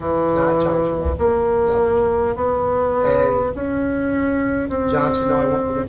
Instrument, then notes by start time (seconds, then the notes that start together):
bassoon
0.00 E3
1.18 A#3
2.35 B3
3.55 C#4
4.69 C4